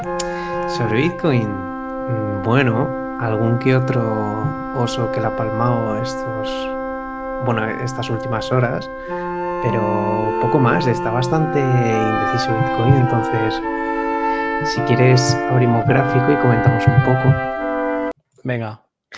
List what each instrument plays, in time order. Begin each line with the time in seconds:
0.00 bassoon F3, clarinet F4, oboe C5, flute G#5
1.11 clarinet E4, flute G5
1.19 bassoon C4
9.06 bassoon F3, clarinet F4, flute A5
9.64 bassoon G3
10.20 bassoon A3
10.77 bassoon F3
11.34 bassoon C4, flute G5
11.91 oboe D5
12.45 clarinet E4, oboe C5
13.05 oboe A#4
13.61 bassoon C#4, oboe A4, flute A5
14.73 bassoon D4, clarinet F4, flute F5
15.83 bassoon B3, clarinet D4, oboe G4
16.98 clarinet C4, bassoon C4, flute E5
17.56 bassoon B3, clarinet D4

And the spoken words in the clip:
Sobre Bitcoin, mm, bueno, algún que otro oso que la ha palmado estos, bueno, estas últimas horas, pero poco más, está bastante indeciso Bitcoin, entonces, si quieres, abrimos gráfico y comentamos un poco. Venga.